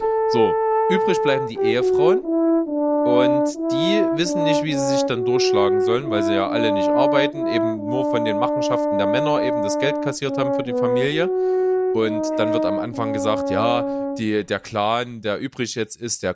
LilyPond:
\new Staff \with { instrumentName = "horn" } { \time 4/4 \tempo 4 = 135 a'2.~ a'8 g'8 | fis'4 e'4 d'2 | e'4. d'4 cis'4 fis'8~ | fis'4. e'4 d'4.~ |
d'8 e'4 d'2~ d'8~ | d'2. cis'4 | b4 fis'2 dis'4~ | dis'4 cis'2. | }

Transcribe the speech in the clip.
So, übrig bleiben die Ehefrauen und die wissen nicht, wie sie sich dann durchschlagen sollen, weil sie ja alle nicht arbeiten, eben nur von den Machenschaften der Männer eben das Geld kassiert haben für die Familie. Und dann wird am Anfang gesagt, ja, die, der Clan, der übrig jetzt ist, der